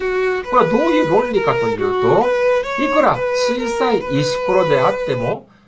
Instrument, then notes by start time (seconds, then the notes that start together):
violin
0.00 F#4
0.44 B4
1.33 A#4
1.78 F#4
2.21 B4
2.63 C#5
3.14 B4
3.58 A#4
4.00 B4